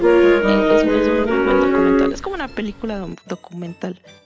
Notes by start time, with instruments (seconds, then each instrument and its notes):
0.00 bassoon A#3, viola F4, clarinet A#4 C#5
0.22 bassoon G#3
0.41 bassoon G3, viola D#4, clarinet D#5
0.66 bassoon D#3
0.84 bassoon G#3, clarinet G#4 B4
1.25 bassoon A#3, viola C#4, clarinet F#4 A#4
1.45 bassoon B3
1.68 bassoon C#4, clarinet G#4